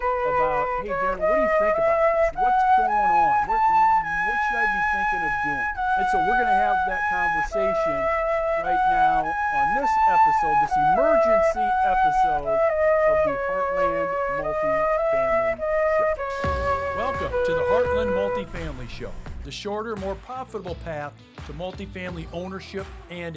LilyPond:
\new Staff \with { instrumentName = "flute" } { \time 4/4 \tempo 4 = 104 b'4. cis''8 dis''4 e''4 | fis''4 gis''4 a''4 gis''4~ | gis''2 fis''2 | gis''4 e''2 fis''4 |
gis''4 a''4 gis''8 fis''8 e''4 | fis''4. e''8 dis''4 cis''4~ | cis''4 dis''4 e''4 dis''4 | cis''2 b'2 | }